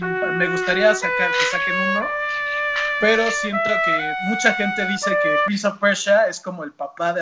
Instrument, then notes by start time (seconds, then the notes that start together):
trumpet
0.01 F#4
1.01 B4
1.50 C#5
2.01 D5
3.51 E5
3.98 F#5
5.02 D5